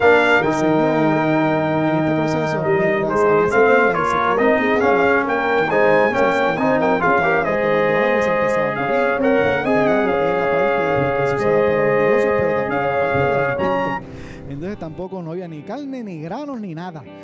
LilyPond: <<
  \new Staff \with { instrumentName = "trumpet" } { \time 4/4 \tempo 4 = 137 f''4 g''2.~ | g''2 dis''4 c''4 | f''4 cis''4 dis''4 f''4 | g''4 gis''4 g''4 gis''8 g''8 |
f''4 dis''2. | f''4 fis''4 gis''8 fis''8 f''4~ | f''2 dis''2~ | dis''4 f''2 ais''4 | }
  \new Staff \with { instrumentName = "horn" } { \time 4/4 ais'1~ | ais'2. gis'4 | c''4 ais'4. gis'4. | ais'4 c''4 cis''4 c''8 ais'8 |
gis'8 ais'8 c''2. | cis''2 dis''4 cis''4~ | cis''2 c''2~ | c''4 cis''2. | }
  \new Staff \with { instrumentName = "trombone" } { \time 4/4 d'4 dis'2.~ | dis'1 | c'4 f'4 dis'4 cis'4~ | cis'4 dis'4 cis'4 dis'4 |
f'8 g'8 gis'2.~ | gis'4 ais'4 gis'2~ | gis'1~ | gis'2. cis'4 | }
  \new Staff \with { instrumentName = "tuba" } { \time 4/4 ais4 dis2.~ | dis2 g4 gis4 | a4 ais4 c'4 cis'4 | ais4 gis4 ais4 c'4 |
cis'4 gis2. | cis'4 c'8 ais8 c'4 cis'4~ | cis'4 cis4 gis2~ | gis4 cis'4 cis4 fis4 | }
>>